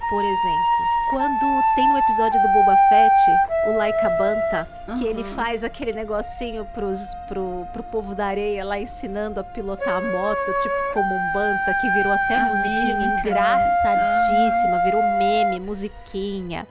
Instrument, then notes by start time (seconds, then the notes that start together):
flute
0.00 A#5
1.18 A5
2.31 G5
3.48 E5
4.62 F5
9.79 C#5
10.95 G5
13.30 F5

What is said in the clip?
Por exemplo, quando tem no episódio do Boba Fett o Laika Banta, que ele faz aquele negocinho pros, pro, pro povo da areia lá ensinando a pilotar a moto, tipo como um Banta, que virou até A musiquinha mímica, né? engraçadíssima, virou meme, musiquinha.